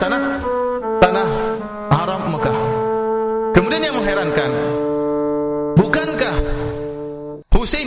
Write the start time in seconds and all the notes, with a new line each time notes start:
0.00 C#4
0.41 B3
0.80 A3
1.58 G#3
2.35 A3
3.87 D3